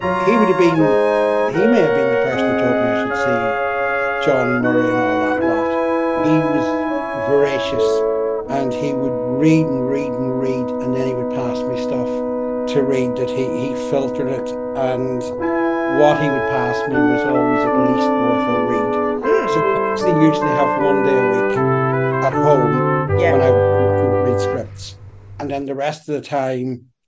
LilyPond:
<<
  \new Staff \with { instrumentName = "trumpet" } { \time 4/4 \tempo 4 = 78 ais''4 gis''4 fis''2 | f''2 fis''4 gis''4~ | gis''2 fis''2~ | fis''1~ |
fis''1 | gis''2 fis''8 e''8 d''4~ | d''4 c''4 d''8 c''8 b'4 | a'8 b'16 c''16 a'4 g'2 | }
  \new Staff \with { instrumentName = "horn" } { \time 4/4 cis''4 c''4 cis''4 dis''4 | cis''2 b'2~ | b'4 cis''2 b'4~ | b'1~ |
b'1~ | b'4 a'2. | gis'4 a'2 g'4~ | g'4 fis'4 d'2 | }
  \new Staff \with { instrumentName = "trombone" } { \time 4/4 f'4 dis'4 ais'4 gis'4~ | gis'2 fis'4 e'4~ | e'2. dis'4~ | dis'1~ |
dis'1 | e'2 d'2~ | d'4 e'4 d'2 | e'4 d'8 c'8 b2 | }
  \new Staff \with { instrumentName = "tuba" } { \time 4/4 fis4 gis4 ais4 c'4 | cis'2 dis'4 e'4 | dis'4 cis'4 a4 b4~ | b1~ |
b1 | e'4 cis'4 d'4 c'4 | b4 a8 g8 fis4 g4 | c4 d4 g,2 | }
>>